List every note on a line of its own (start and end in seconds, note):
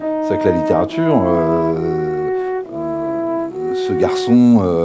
0.00 0.88 D#4
0.88 1.75 E4
1.75 2.64 F#4
2.64 3.51 E4
3.51 4.39 F#4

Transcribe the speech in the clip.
C'est que la littérature, euh, euh, ce garçon